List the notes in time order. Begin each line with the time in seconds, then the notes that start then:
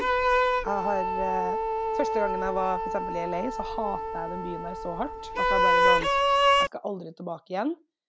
0.00 B4
0.64 A4
5.36 B4
6.03 C#5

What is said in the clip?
Jeg har eh, Første gangen jeg var eksempel i LA, så hata jeg den byen der så hardt at jeg bare sånn Jeg skal aldri tilbake igjen.